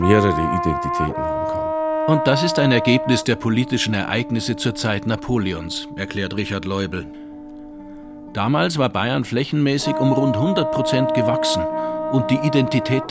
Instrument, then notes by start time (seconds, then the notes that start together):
trombone
0.00 F4
1.10 D#4
3.24 D4
9.80 D#4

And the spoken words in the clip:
mehrere Identitäten haben kann. Und das ist ein Ergebnis der politischen Ereignisse zur Zeit Napoleons, erklärt Richard Leubel. Damals war Bayern flächenmäßig um rund 100 Prozent gewachsen und die Identität